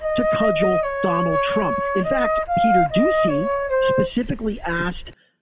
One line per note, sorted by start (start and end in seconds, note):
0.00 0.82 D#5
0.82 2.03 C#5
2.03 2.44 D#5
2.47 2.89 F5
2.90 3.28 D#5
3.28 3.69 C#5
3.69 4.11 C5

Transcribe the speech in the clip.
to cudgel Donald Trump. In fact, Peter Doocy specifically asked